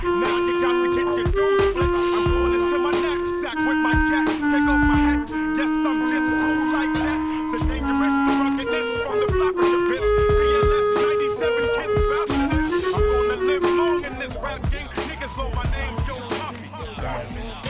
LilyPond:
\new Staff \with { instrumentName = "clarinet" } { \time 4/4 \tempo 4 = 137 f'2. g'4 | f'1 | dis'2 d'2 | dis'1~ |
dis'4.~ dis'16 cis'2 ais'16~ | ais'8. gis'8 fis'8 f'4 gis'4~ gis'16~ | gis'2 ais'4 gis'4 | cis'8 dis'8 f'16 fis'16 gis'4 fis'8 f'4 | }